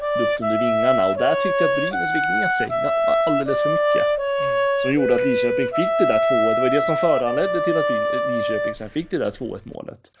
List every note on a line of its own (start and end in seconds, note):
0.00 0.38 D5
0.40 1.16 E5
1.16 1.91 C#5
1.91 2.67 F#5
2.68 3.44 E5
3.45 4.17 D5
4.17 4.93 C#5
4.96 5.71 B4
5.71 7.23 E5
7.23 8.75 D5